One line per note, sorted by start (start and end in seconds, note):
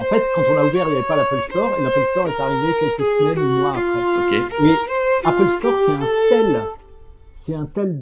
0.00 0.74 C5
0.74 1.49 C#5
1.50 2.25 C5
2.26 2.98 A#4
2.98 3.36 G#4
3.36 3.73 F#4
3.75 4.50 F4
4.50 4.88 A#4
4.88 5.23 C5
5.23 5.60 F4
5.62 6.00 G4
6.00 6.75 A4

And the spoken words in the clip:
En fait, quand on a ouvert, il n'y avait pas l'Apple Store, et l'Apple Store est arrivé quelques semaines ou mois après. Ok. Et Apple Store, c'est un tel, c'est un tel